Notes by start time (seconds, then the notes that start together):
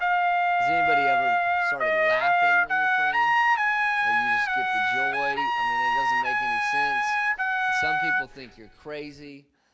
0.00 F5
1.79 D#5
2.20 F5
2.69 F#5
3.13 A#5
3.57 G#5
4.46 F#5
5.12 G#5
5.36 A#5
6.24 G#5
7.37 F#5